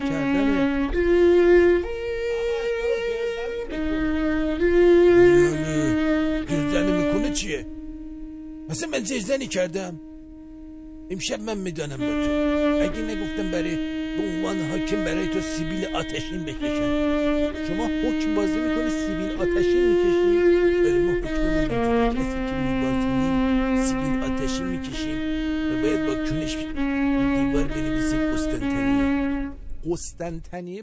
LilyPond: \new Staff \with { instrumentName = "viola" } { \time 4/4 \tempo 4 = 65 cis'4 f'4 ais'2 | dis'4 f'4 dis'4 d'4 | dis'1~ | dis'4 d'4 dis'2~ |
dis'2 d'4 dis'4~ | dis'4 f'2 dis'8 ais8 | c'2. dis'4~ | dis'4 cis'4 dis'4 cis'4 | }